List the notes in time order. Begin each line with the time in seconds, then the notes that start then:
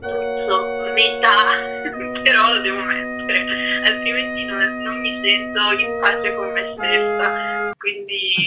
0.00 A#3 F#4 C#5 F#5
1.90 B3 B4 D#5
5.81 A#3
6.77 G#3 G#4 F5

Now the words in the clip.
struzzo metà, però lo devo mettere mettere, altrimenti non, non mi sento in pace con me stessa. Quindi...